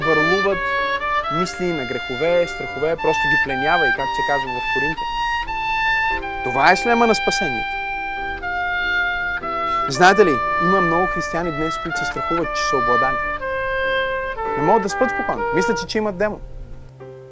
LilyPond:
\new Staff \with { instrumentName = "oboe" } { \time 4/4 \tempo 4 = 121 d''4 cis''4 d''8 e''8 f''4~ | f''2 a''4 g''4 | ais''4 a''4 ais''4 a''4~ | a''8 g''2.~ g''8~ |
g''4 f''2 e''4 | d''2. e''4 | f''8 e''8 d''2 c''4~ | c''4 a'4 g'4 ais'4 | }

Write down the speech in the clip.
върлуват мисли на грехове, страхове, просто ги пленява и както се казва в Коринтия. Това е шлема на спасението. Знаете ли, има много християни днес, които се страхуват, че са обладани. Не могат да спят спокойно. Мислят си, че имат демон.